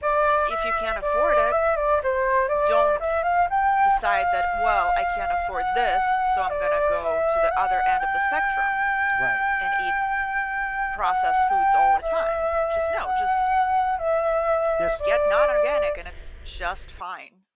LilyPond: \new Staff \with { instrumentName = "flute" } { \time 4/4 \tempo 4 = 120 d''4 e''4 d''4 e''8 d''8 | c''4 d''4 e''8 f''8 g''4 | f''2. fis''4~ | fis''4 d''4 e''4 fis''4 |
g''1~ | g''2 fis''4 g''4 | e''2 fis''2 | e''2 d''2 | }